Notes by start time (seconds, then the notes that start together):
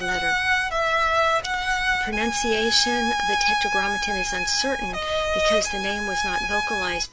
0.00 F#5
0.71 E5
1.43 F#5
2.11 G#5
4.93 D#5
5.64 G#5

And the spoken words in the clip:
letter. The pronunciation of the Tetragrammaton is uncertain because the name was not vocalized